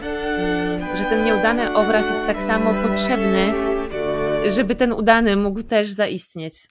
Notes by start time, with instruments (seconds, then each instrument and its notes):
0.00 cello D4, viola D4, violin A4 F#5
0.78 cello B3, violin B4 G5
1.56 cello A3, violin F#4 F#5
2.33 cello G3, violin B4 E5
3.09 cello A3, viola C#4, violin A4
3.50 violin G4
3.91 cello D3, viola A3, violin F#4 D5